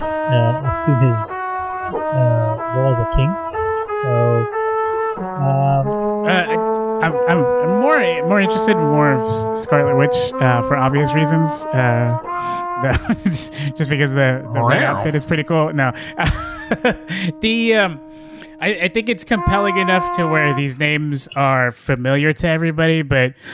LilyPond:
\new Staff \with { instrumentName = "trombone" } { \time 4/4 \tempo 4 = 93 dis'4 e'4 fis'4 dis'4 | e'4. a'8 gis'4 a'4 | fis4 gis4 a4 b4~ | b4 a2 b4 |
c'4 d'4 dis'4 f'4 | dis'1~ | dis'1~ | dis'2 f'2 | }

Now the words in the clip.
uh, assume his uh, role as a king. So, um, Uh, I, I'm, I'm I'm more more interested in more of Scarlet Witch uh, for obvious reasons. Uh, the, just because the, the red outfit is pretty cool. No, the um, I, I think it's compelling enough to where these names are familiar to everybody, but